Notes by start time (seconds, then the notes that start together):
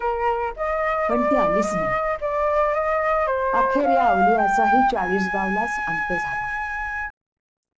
0.00 A#4
0.56 D#5
1.09 D5
1.63 D#5
2.20 D5
2.73 D#5
3.26 C5
3.83 F5
4.37 G5
4.94 G#5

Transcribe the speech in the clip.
पण ती आलीच नाही. अखेर या अवलियाचाही चाळीसगावलाच अंत झाला.